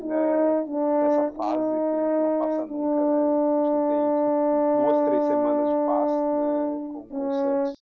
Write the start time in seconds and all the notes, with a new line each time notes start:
0.00 D#4
0.66 D4
1.34 D#4
2.68 D4
7.10 C#4